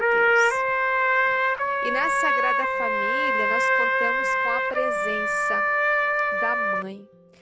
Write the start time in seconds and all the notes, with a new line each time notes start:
0.00 A#4
0.50 C5
1.58 C#5
2.61 C5
4.74 D5